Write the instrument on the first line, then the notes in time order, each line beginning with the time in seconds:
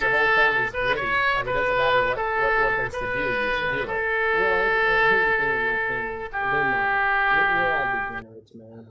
oboe
0.00 A4
0.73 B4
0.96 C#5
1.46 B4
2.16 A4
2.92 B4
3.87 A4
6.32 G4